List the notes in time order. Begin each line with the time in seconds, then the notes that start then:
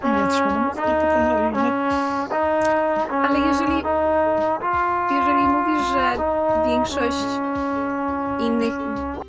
0.02 C#4
0.76 D#4
1.52 C#4
2.31 D#4
3.09 C#4
3.83 D#4
4.60 F4
6.17 D#4
6.90 C#4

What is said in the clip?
mnie nie trzyma, no mów no po prostu, no Ale jeżeli, jeżeli mówisz, że większość innych